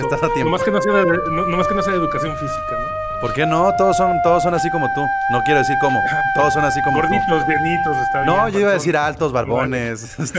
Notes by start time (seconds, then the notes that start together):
0.00 A#4
0.57 C5
1.12 D5
2.24 D#5
3.39 F5
4.51 G5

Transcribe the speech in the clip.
Estás a tiempo. No más que no sea de, no, nomás que no sea de educación física, ¿no? ¿Por qué no? Todos son, todos son así como tú. No quiero decir cómo. Todos son así como tú. Gorditos, está bien. No, yo iba a decir altos, barbones.